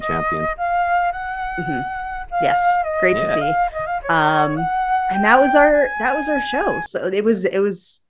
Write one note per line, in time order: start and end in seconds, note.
0.00 0.56 D#5
0.57 1.12 F5
1.12 2.26 F#5
2.30 2.83 F5
2.83 3.40 D#5
3.41 3.69 F5
3.72 3.86 D#5
3.86 4.01 F5
4.02 4.56 C#5
4.56 5.13 F#5
5.13 5.70 G5
5.72 6.86 G#5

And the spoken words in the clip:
champion hmm Yes, great to see. Um, and that was our that was our show. So it was it was.